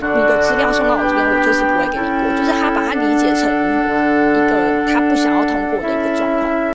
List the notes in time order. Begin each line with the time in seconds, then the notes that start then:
0.00 D3 D4 F#4 D5
0.95 B3 G4 G5
1.94 C#4 E4 A4
2.90 D4 F#5
3.87 D3
4.84 D4
5.80 C#4 E4 E5